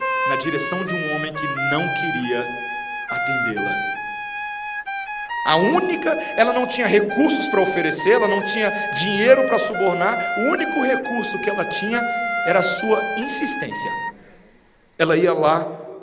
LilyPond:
\new Staff \with { instrumentName = "trumpet" } { \time 4/4 \tempo 4 = 136 c''4 cis''4 dis''4 cis''8 f''8 | g''4 gis''2 f''4 | g''4 gis''2 g''8 gis''8 | ais''4 gis''2. |
g''2 ais''4 gis''4~ | gis''4 dis''4 f''2 | g''4 gis''2 f''4~ | f''4 g''4 gis''4 ais''4 | }